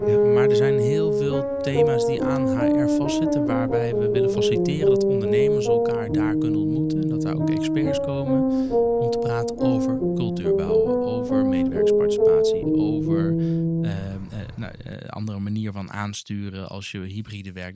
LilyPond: \new Staff \with { instrumentName = "tuba" } { \time 4/4 \tempo 4 = 138 gis2. cis'4 | ais4 c'4 d'4 dis'8 d'8 | c'8 ais8 gis8 g8 gis8 f8 g4 | gis4 ais4 dis2~ |
dis4 dis'4 cis'4 c'4 | ais2 c'4 f4 | g8 a8 b4 c'4 gis4 | a4 dis4 e2 | }